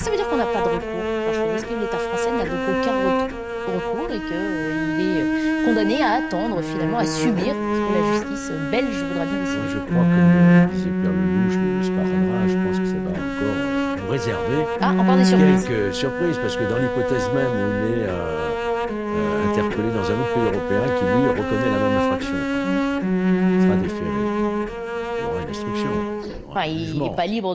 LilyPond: \new Staff \with { instrumentName = "cello" } { \time 4/4 \tempo 4 = 73 ais4 a4 ais4 c'4 | ais4 dis'2. | dis4 gis4 cis'2 | f4 fis2. |
cis'4 ais4 fis4 b4~ | b2 ais4 gis4 | ais4 b4 c'4 cis'4 | fis4 gis4 ais4 gis4 | }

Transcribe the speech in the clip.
ça veut dire qu'on n'a pas de recours? Georges Est-ce que l'État français n'a donc aucun recours et qu'il euh, est condamné à attendre, finalement, à subir ce que la justice belge voudra bien décider? Moi, je crois, comme le disait Pierre Lelouch, le, le sparadrap, je pense que ça va encore euh, nous réserver ah, encore des surprises. quelques surprises, parce que dans l'hypothèse même où il est euh, interpellé dans un autre pays européen qui, lui, reconnaît la même infraction, mmh. il sera déféré. il y aura une instruction il n'est pas libre